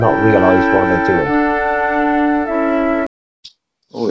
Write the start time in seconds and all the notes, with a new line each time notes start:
0.00 C#4 E4 A4 G5
1.23 D4 F#5
2.45 C#4 E4 E5